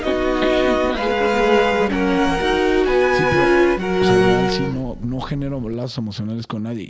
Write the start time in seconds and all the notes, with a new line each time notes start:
0.00 B3 D#4 F#4 D#5
0.95 G#3 G#4 B4 F5
1.88 A#3 C#4 A#4 F#5
2.39 D#4 F#4
2.85 B3 B4 G#5
3.31 C#4 F4
3.76 F#3 F#4 A#4 F#5